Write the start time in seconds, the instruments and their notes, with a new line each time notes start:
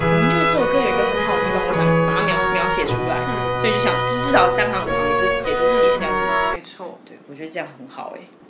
0.00 double bass E3, trombone G#4, violin B4, oboe E5
0.57 double bass B3, trombone F#4, oboe D#5
0.87 double bass A#3
1.13 double bass G#3, trombone G#4
1.42 double bass F#3
1.72 double bass E3, oboe C#5
2.26 double bass F#3, trombone F#4, violin A#4
2.86 double bass B2, violin B4, oboe D#5
4.26 double bass B3
4.86 double bass A#3, oboe C#5, violin C#5
5.43 double bass B3, violin B4, oboe D#5
5.97 double bass F#3, violin A#4, oboe C#5
6.26 trombone E4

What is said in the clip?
我明确这首歌有一个很好的地方，我想把它描描写出来，嗯，所以就想就至少三行五行也是也是写这样子，嗯、没错，对，我觉得这样很好哎。